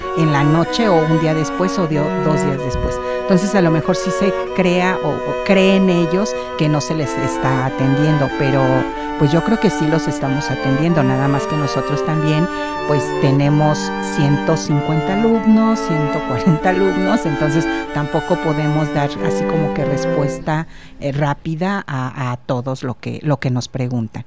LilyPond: <<
  \new Staff \with { instrumentName = "violin" } { \time 4/4 \tempo 4 = 94 fis''2. e''4 | dis''2 cis''4 dis''4~ | dis''2. e''8 fis''8 | g''2 fis''2 |
g''4 ais''2 a''4~ | a''4 g''2 f''4 | e''2 fis''4 g''4 | fis''2 b'4 c''4 | }
  \new Staff \with { instrumentName = "saxophone" } { \time 4/4 cis''4 b'4 cis''4 ais'4 | b'2 cis''4 b'4~ | b'2. a'4 | b'4 a'2. |
ais'8 c''8 d''2.~ | d''8 c''8 ais'2 a'4~ | a'1~ | a'2 g'2 | }
  \new Staff \with { instrumentName = "viola" } { \time 4/4 fis'8 e'8 dis'4 cis'4 fis'4~ | fis'1~ | fis'2. e'4 | d'4 e'4 d'2~ |
d'4 g'2. | fis'4 d'2. | cis'2 d'4 e'4 | d'2. c'4 | }
  \new Staff \with { instrumentName = "cello" } { \time 4/4 ais4 b4 ais4 fis4 | b2 ais4 b4~ | b2. c'4 | b4 cis'4 d'2 |
ais8 a8 g8 a8 ais8 c'8 d'4 | d4 g2 d4 | a2 d'4 cis'4 | d'4 d4 g4 e4 | }
>>